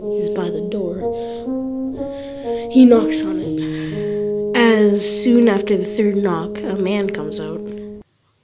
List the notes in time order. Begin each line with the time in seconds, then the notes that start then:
0.00 G#3
1.00 A#3
1.45 C4
1.96 C#4
2.44 A#3
2.92 D#4
3.42 D#3
3.90 G#3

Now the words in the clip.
is by the door, he knocks on it. As soon after the third knock, a man comes out.